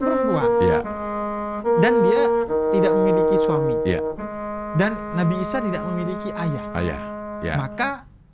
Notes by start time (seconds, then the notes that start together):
0.00 C4
0.39 A#3
0.83 G#3
1.63 A#3
2.47 D#3
4.17 G#3